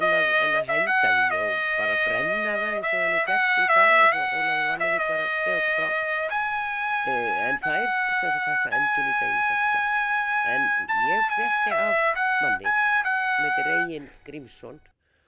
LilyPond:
\new Staff \with { instrumentName = "trumpet" } { \time 4/4 \tempo 4 = 138 dis''4. e''8 fis''4 dis''4~ | dis''2~ dis''8 e''4 fis''8~ | fis''8 e''4 fis''4. e''8 dis''8~ | dis''2~ dis''8 gis''4.~ |
gis''4. fis''2~ fis''8 | gis''1~ | gis''4 a''4 gis''4 e''4 | fis''4 gis''4 fis''2 | }